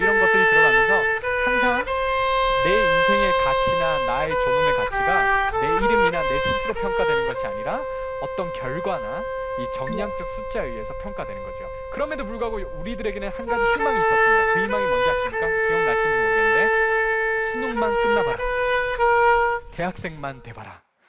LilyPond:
\new Staff \with { instrumentName = "oboe" } { \time 4/4 \tempo 4 = 98 a'2 b'4 c''4~ | c''2. b'4 | g'4 a'8 ais'8 c''4 ais'4 | c''1~ |
c''1~ | c''2 ais'8 a'4. | b'4 a'2.~ | a'4 ais'4 b'4 ais'4 | }